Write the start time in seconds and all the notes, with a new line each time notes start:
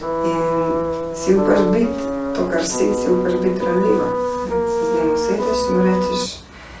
0.00 E3
1.34 D3
1.79 C#3
2.69 B2
3.58 B3
4.49 A#3
5.37 B3